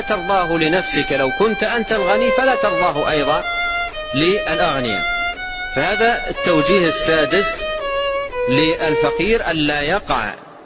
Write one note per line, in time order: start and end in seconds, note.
0.00 1.95 G5
1.95 2.43 C5
2.43 2.91 C#5
2.94 3.41 D#5
3.41 3.90 F5
3.92 4.86 D#5
4.86 5.35 F5
5.35 6.33 F#5
6.35 6.83 C#5
6.83 7.30 D#5
7.30 7.55 E5
7.58 7.80 D#5
7.80 8.28 C#5
8.31 8.78 B4
8.78 9.26 A#4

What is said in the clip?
ترضاه لنفسك. لو كنت أنت الغني فلا ترضاه أيضا للأغنياء. فهذا التوجيه السادس للفقير ألا يقع